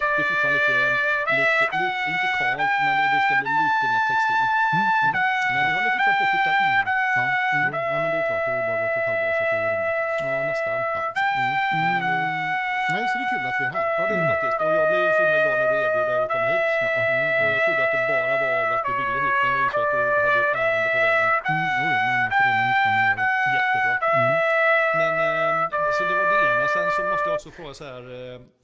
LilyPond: \new Staff \with { instrumentName = "trumpet" } { \time 4/4 \tempo 4 = 70 d''4. e''8 fis''4 g''4 | a''2 fis''4 g''4 | fis''4 e''2.~ | e''4 g''4 fis''2 |
e''4 dis''2 e''4~ | e''2 cis''4 d''4 | e''4 fis''4 g''4 fis''4 | e''2 d''2 | }